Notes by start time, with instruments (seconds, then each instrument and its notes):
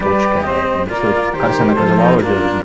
0.00 cello G3 G4, saxophone B4, flute D5
0.41 cello C4, saxophone C5, flute D#5
0.89 cello A#3 F4, saxophone A#4, flute D5
1.32 cello D#3 G4, flute C5
1.72 saxophone A4
1.79 cello F3 F4
1.97 cello D#4
2.19 cello A#3 D4, saxophone F4, flute A#4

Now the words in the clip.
točke. V bistvu, kar se je nakazovalo že